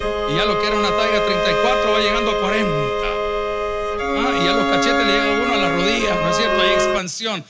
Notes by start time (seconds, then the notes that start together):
0.00 G#3 G#4 C5 D#5
3.98 C#4 C#5 F5
5.98 G#3 C5 D#5
6.46 F#4